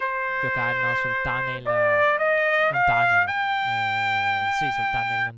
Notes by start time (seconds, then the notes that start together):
0.00 C5
1.65 D5
2.18 D#5
2.73 F5
3.27 G5